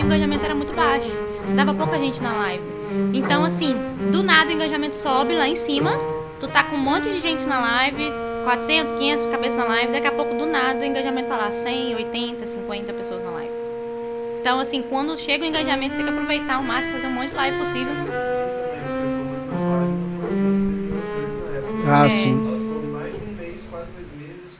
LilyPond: \new Staff \with { instrumentName = "double bass" } { \time 4/4 \tempo 4 = 83 g8 gis8 ais8 gis8 g8 dis8 gis4 | g8 f8 c'8 g8 gis4 ais4 | dis4 dis'8 d'8 c'4 ais4~ | ais1~ |
ais1~ | ais4. c'8 d'4 e'4 | f'4 b4 c'4 f4 | g4 gis4 a2 | }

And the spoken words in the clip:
o engajamento era muito baixo. Dava pouca gente na live. Então, assim, do nada o engajamento sobe lá em cima. Tu tá com um monte de gente na live, 400, 500 cabeças na live. Daqui a pouco, do nada, o engajamento tá lá 100, 80, 50 pessoas na live. Então, assim, quando chega o engajamento, você tem que aproveitar ao máximo, fazer um monte de live possível. É muito de boom também, né? O que ajudou muito na página foi o boom que teve no Eurotruck na época. Ah, É. sim. Ela ficou mais de um mês, quase dois meses,